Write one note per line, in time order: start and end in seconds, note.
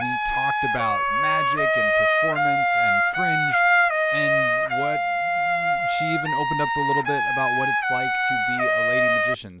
0.00 0.78 G#5
0.78 1.56 C#5
1.56 2.34 D#5
2.35 3.13 F5
3.13 3.52 F#5
3.52 3.90 F5
3.90 4.68 D#5
4.69 6.25 F5
6.25 7.03 A#5
7.04 7.82 G#5
7.82 8.58 F#5
8.58 9.34 D#5